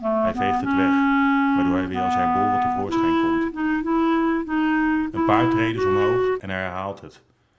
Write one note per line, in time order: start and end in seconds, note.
0.00 0.32 A3
0.33 0.61 B3
0.61 1.89 C#4
1.91 2.87 B3
2.87 3.51 E4
3.52 3.82 D#4
3.82 4.44 E4
4.44 5.08 D#4
5.13 5.73 E4
5.73 6.37 F#4